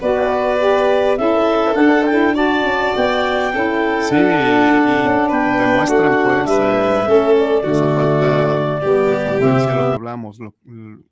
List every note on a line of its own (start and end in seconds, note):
0.00 1.18 B3
0.00 0.58 F#4
0.00 1.18 B4
0.00 1.17 D5
0.58 1.17 G4
1.17 1.76 C#4
1.17 1.73 E4
1.17 2.34 A4
1.17 1.75 E5
1.73 2.02 D4
1.73 2.63 D4
1.73 2.04 F#5
2.05 2.34 E4
2.05 2.34 G5
2.34 3.51 F#4
2.34 3.52 D5
2.34 2.95 A5
2.63 2.92 C#4
2.95 3.53 B3
2.95 4.11 G5
3.53 4.09 C#4
3.53 4.12 E4
3.53 5.28 A4
4.09 4.98 D4
4.09 7.04 D4
4.09 5.28 F#5
5.03 5.31 C#4
5.28 5.88 B3
5.28 5.87 B4
5.28 5.89 G5
5.88 6.46 A3
5.88 6.46 F#4
5.88 6.45 F#5
6.45 7.05 G3
6.45 7.07 B4
6.45 7.34 E5
7.04 7.63 A3
7.04 7.62 C#4
7.04 7.62 A4
7.39 9.40 D5
7.62 8.81 D3
7.62 8.79 A3
7.62 8.80 F#4
8.80 9.39 G3
8.80 9.41 B3
8.80 9.97 G4
9.39 9.97 C3
9.39 9.70 C4
9.39 9.97 E5
9.71 9.97 B3